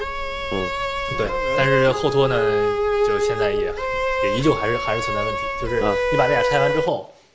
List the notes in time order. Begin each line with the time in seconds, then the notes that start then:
0.00 C#5
1.28 C5
1.90 G#4
3.77 C5
4.42 C#5
5.66 B4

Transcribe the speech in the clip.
嗯，对。但是后托呢，就现在也也依旧还是还是存在问题，就是你把这俩拆完之后，